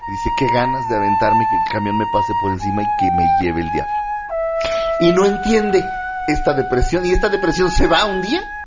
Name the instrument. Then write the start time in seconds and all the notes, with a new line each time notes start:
flute
0.00 A#5
0.85 A5
1.68 A#5
2.59 G#5
2.98 G5
3.44 G#5
4.30 E5
5.17 F#5
6.92 G#5